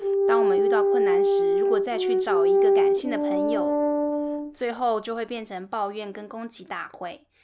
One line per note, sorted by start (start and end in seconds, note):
0.00 1.90 G4
1.92 2.26 F#4
2.26 3.02 G4
3.03 4.55 D4